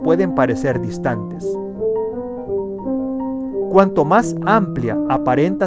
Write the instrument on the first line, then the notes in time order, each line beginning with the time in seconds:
tuba
0.00 C4
0.70 F3
1.40 G3
1.78 A3
2.12 B3
2.47 G3
2.84 C4
3.52 G3
4.18 E3
4.89 D4